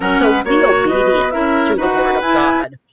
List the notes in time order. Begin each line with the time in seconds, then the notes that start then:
0.00 F#3 C#4 A#4 F#5
0.21 G#3 B4
0.44 A#3 F#4 C#5
0.88 B3 B4 D#5
1.31 C#4 E4 A#4 E5
1.76 D#4 F#4 B4 F#5
2.21 E4 G#5